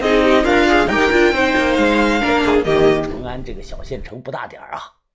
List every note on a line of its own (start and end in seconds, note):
0.00 0.44 C4
0.00 0.44 D#4
0.00 0.23 G#4
0.00 0.44 D#5
0.23 0.43 G4
0.43 0.87 D4
0.43 0.87 F4
0.43 0.67 A#4
0.43 0.88 F5
0.68 0.90 G#4
0.87 1.09 D#4
0.87 1.12 G4
0.87 1.33 A#4
0.87 1.74 G5
1.11 1.32 D4
1.11 1.34 F4
1.32 1.54 C4
1.32 2.20 D#4
1.32 2.21 C5
1.56 1.77 A#3
1.74 2.21 G#3
1.74 2.62 F5
2.20 2.65 A#3
2.20 2.65 D4
2.20 2.43 A#4
2.45 2.65 G#4
2.64 3.09 D#3
2.64 3.09 A#3
2.64 3.09 G4
2.64 3.08 D#5